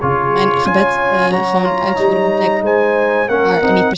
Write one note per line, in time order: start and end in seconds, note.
0.00 0.65 C#3
0.00 1.32 F4
0.00 0.66 G#4
0.00 0.65 C#5
0.65 1.30 C#4
0.65 2.63 C#5
0.65 1.31 G#5
1.30 1.95 F#3
1.30 1.63 F#4
1.30 2.63 A#5
1.63 1.95 F4
1.95 2.61 G3
1.95 3.27 D#4
2.61 3.27 G#3
2.61 3.28 C5
2.61 3.28 G#5
3.28 3.61 A#3
3.28 3.61 C#4
3.28 3.94 A#4
3.28 3.94 F#5
3.62 3.94 C4
3.62 3.94 D#4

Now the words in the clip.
mijn gebed gewoon uitvoeren op een plek waar er niet per